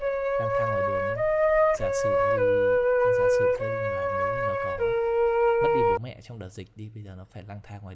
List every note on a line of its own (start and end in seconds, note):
0.00 1.16 C#5
1.16 1.76 D#5
1.79 2.37 C#5
2.37 3.57 B4
3.58 4.78 C#5
4.78 5.97 A#4